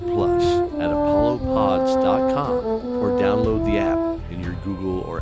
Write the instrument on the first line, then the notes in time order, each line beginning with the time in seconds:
horn
0.00 F4
0.71 D4
1.38 C4
2.45 B3
2.61 A3
2.81 B3
3.50 E4